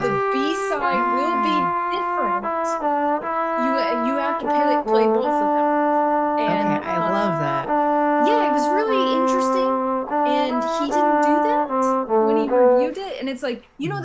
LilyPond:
\new Staff \with { instrumentName = "trombone" } { \time 4/4 \tempo 4 = 149 g'2 f'2~ | f'2 e'4 d'4 | e'2. d'4 | a4 d'2.~ |
d'4 e'2 d'4~ | d'2 c'2~ | c'4 d'4 e'4 d'4~ | d'4 c'4 a4 b4 | }